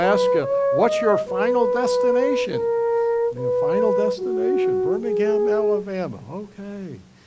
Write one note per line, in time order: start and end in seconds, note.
0.00 0.41 B4
0.41 0.82 C#5
0.82 1.24 D#5
1.26 2.50 B4
2.50 3.34 A#4
3.36 4.17 B4
4.17 5.00 F#4
5.00 5.84 G#4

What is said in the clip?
to ask, uh, what's your final destination? You know, final destination, Birmingham, Alabama. Okay.